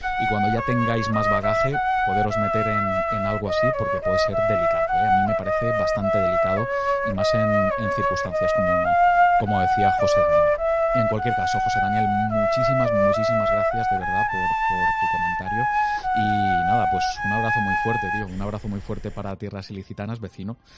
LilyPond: \new Staff \with { instrumentName = "flute" } { \time 4/4 \tempo 4 = 105 fis''4 cis''4 dis''8 e''8 fis''4 | e''2 dis''8 cis''8 dis''8 e''8~ | e''8 fis''8. e''16 dis''4 e''4 cis''8~ | cis''8 dis''4 cis''4 dis''4 f''8~ |
f''8 fis''4 d''4 e''4 fis''8~ | fis''4. e''4 d''8 e''4 | fis''8 gis''8 a''2 gis''4 | fis''2 gis''2 | }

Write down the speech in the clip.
y cuando ya tengáis más bagaje poderos meter en, en algo así porque puede ser delicado. A mí me parece bastante delicado y más en, en circunstancias como, como decía José Daniel. En cualquier caso, José Daniel, muchísimas, muchísimas gracias de verdad por, tu comentario. Y nada, pues un abrazo muy fuerte, tío. Un abrazo muy fuerte para Tierras Ilicitanas, vecino,